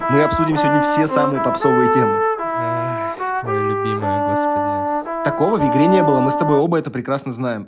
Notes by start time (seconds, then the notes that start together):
0.00 E4
0.54 D4
1.08 C4
1.34 E4
1.60 A4
2.38 E4
3.18 F#4
3.46 G4
4.01 D4
5.04 E4
5.57 D4